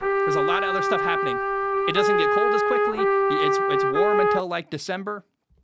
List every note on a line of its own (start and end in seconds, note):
0.01 1.94 G4
1.94 2.93 G#4
2.97 3.94 G4
3.94 4.40 G#4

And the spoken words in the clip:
There's a lot of other stuff happening. It doesn't get cold as quickly. It's it's warm until like December,